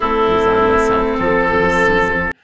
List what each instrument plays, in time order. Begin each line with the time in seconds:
0.00 bassoon A3, viola C4, oboe E4, clarinet A4
1.18 bassoon F3, oboe A4